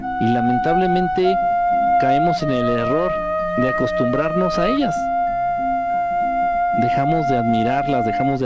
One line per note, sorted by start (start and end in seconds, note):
0.00 1.20 F#5
1.22 2.39 F5
2.39 4.79 D#5
4.79 8.39 F5